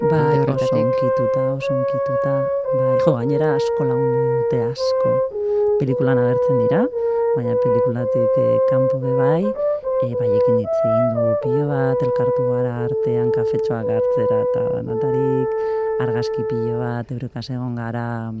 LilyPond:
\new Staff \with { instrumentName = "horn" } { \time 4/4 \tempo 4 = 113 ais'4 c''2 cis''4~ | cis''4 c''4 ais'2~ | ais'4 c''4 gis'4 b'4~ | b'4 ais'4 b'4 c''4~ |
c''4 b'8. c''16 d''8 c''8 b'4 | e''4 d''8 a'8 b'2 | a'2 b'2 | a'1 | }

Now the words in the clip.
Bai, alde oso onkituta, oso onkituta. Bai, jo, gainera asko lagundu dute asko. Pelikulan agertzen dira, baina pelikulatik eh, kanpo be bai, e, baiekin hitz egin du pilo bat, elkartu gara artean kafetxoak hartzera eta danatarik, argazki pilo bat, eurekas egon gara,